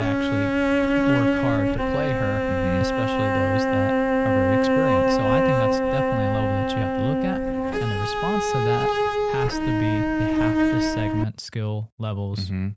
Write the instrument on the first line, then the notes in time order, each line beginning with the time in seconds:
cello
0.00 C#4
1.78 C4
7.72 G#4
9.50 D#4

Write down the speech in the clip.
actually work hard to play her, hmm especially those that are very experienced. So I think that's definitely a level that you have to look at. And the response to that has to be you have to segment skill levels Mhm.